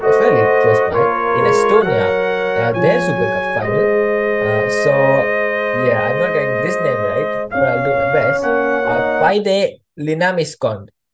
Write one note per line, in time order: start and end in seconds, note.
0.00 0.90 A3
0.00 0.91 F#4
0.00 0.92 C5
0.00 0.93 D#5
0.90 1.36 A#3
0.90 1.84 F4
0.90 1.81 A#4
0.90 1.81 C#5
1.39 1.80 G#3
1.80 2.71 F#3
1.80 2.74 A#4
1.80 3.63 C#5
1.80 2.72 F#5
2.73 3.16 F3
2.73 8.38 G#4
2.73 3.61 G#5
3.16 3.61 F#3
3.61 7.52 G#3
3.61 7.50 C5
3.61 7.48 D#5
7.50 8.43 C#4
7.50 9.30 C#5
7.50 8.41 F5
8.38 9.30 A#3
8.38 8.84 C#4
8.38 9.30 F#5
8.88 9.30 D#4